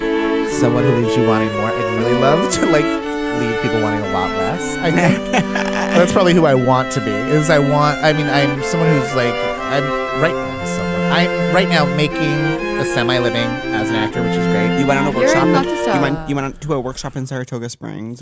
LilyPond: <<
  \new Staff \with { instrumentName = "violin" } { \time 4/4 \tempo 4 = 119 a'4. b'8 cis''2 | d''4 e''4 fis''2 | e''4 fis''4 d''2~ | d''4 e''2~ e''8 f''8 |
g''4 f''2 e''4~ | e''8 f''2.~ f''8 | g''4 gis''4 g''2 | f''2 c''4 d''4 | }
  \new Staff \with { instrumentName = "violin" } { \time 4/4 e'4 fis'8 gis'8 a'4 cis''4 | b'4 a'2.~ | a'2 g'2~ | g'1~ |
g'4 c''4 d''4 c''4~ | c''1~ | c''2.~ c''8 ais'8 | a'4. ais'8 c''8 a'8 ais'4 | }
  \new Staff \with { instrumentName = "viola" } { \time 4/4 cis'4 d'4 e'4 fis'4~ | fis'4 e'4 d'2 | c'2 b2~ | b4 c'2. |
d'4 a'4 g'2~ | g'4 a'2. | e'4 f'4. d'8 e'4 | c'2 f'2 | }
  \new Staff \with { instrumentName = "cello" } { \time 4/4 a4 d4 a4 ais4 | b4 cis'4 d'2 | a4 d4 g2~ | g4 c'2. |
b4 a4 b4 c'4 | c4 f2. | c'8 ais8 gis8 ais8 c'4 c4 | f4. g8 a8 f8 ais4 | }
>>